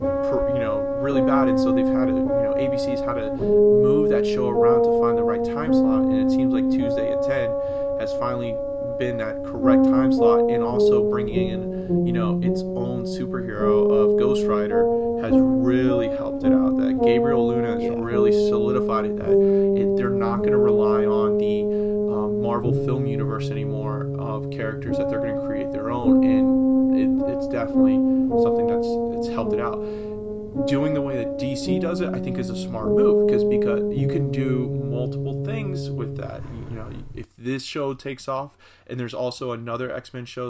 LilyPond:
\new Staff \with { instrumentName = "tuba" } { \time 4/4 \tempo 4 = 53 cis'4 c'4 cis'4 gis4 | ais4 c'4 cis'2~ | cis'8 c'8 ais8 gis8 fis8 f8 fis4 | gis4 ais8 c'8 cis'8 c'8 ais4 |
gis4 g4 gis2 | cis2 cis'4 c'4 | cis'8 c'8 ais4 gis4 cis'4 | fis4 gis4 cis2 | }